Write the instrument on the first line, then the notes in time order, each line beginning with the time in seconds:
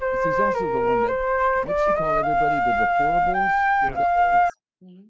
flute
0.00 C5
0.54 A#4
1.07 C5
1.67 D5
1.95 D#5
2.23 F5
3.33 G5
3.94 F5